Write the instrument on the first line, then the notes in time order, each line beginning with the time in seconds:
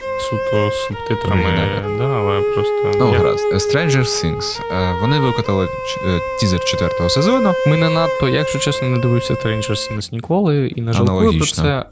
violin
0.00 C5
0.92 A#4
1.82 G#4
4.54 A#4
5.44 C5